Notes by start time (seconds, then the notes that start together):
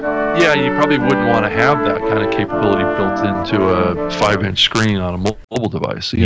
0.00 D3 A3 F#4 D5
0.49 F#3 D4 A4
0.98 G3 G4 B4
1.47 A3 C#4 A4
1.54 E4
1.70 D4
1.97 C#3 A3 E4
2.22 G4
2.47 D3 A3 D4 F4
2.94 G2 A#3 E4
3.47 A2 A3 C#4
3.71 G3
3.93 D3 F3 A3 D4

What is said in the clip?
yeah, you probably wouldn't want to have that kind of capability built into a five-inch screen on a mobile device either.